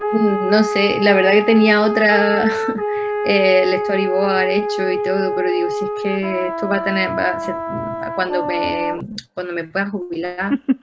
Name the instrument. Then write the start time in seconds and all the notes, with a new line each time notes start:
trombone
0.00 G#4
2.09 A4
2.76 G#4
6.22 E4
8.28 D4